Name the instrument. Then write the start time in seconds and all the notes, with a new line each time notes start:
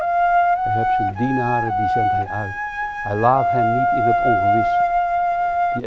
flute
0.00 F5
0.55 F#5
1.15 G#5
1.68 F#5
2.24 G#5
3.33 F5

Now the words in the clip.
Hij hebt zijn dienaren, die zendt hij uit. Hij laat hen niet in het ongewisse. Die